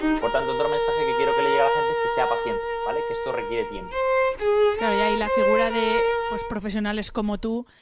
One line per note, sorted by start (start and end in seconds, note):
0.00 0.20 D#4
0.20 3.91 A#4
3.91 4.35 C5
4.39 4.78 G#4
4.78 5.21 A#4
5.25 5.69 C5
5.69 6.56 A#4